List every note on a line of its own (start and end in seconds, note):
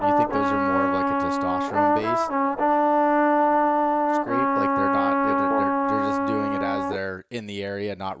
0.00 0.28 D4
0.31 1.72 C#4
1.73 2.02 D4
2.02 2.29 E4
2.29 2.57 C#4
2.59 4.26 D4
4.26 6.95 C#4